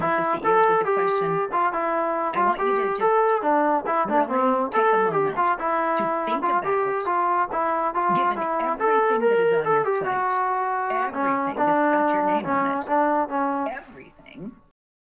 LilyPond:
\new Staff \with { instrumentName = "trombone" } { \time 4/4 \tempo 4 = 140 e'4 a'4 g'4. f'8 | e'4. f'8 g'4 a'4 | d'4 e'8 d'8 c'4 a'4 | g'8 f'8 e'2 f'8 g'8~ |
g'8 f'4 e'4 f'4 e'8~ | e'8 a'4 ais'4 a'8 g'8 fis'8~ | fis'2 cis'4 d'4~ | d'4 cis'4 d'4 cis'4 | }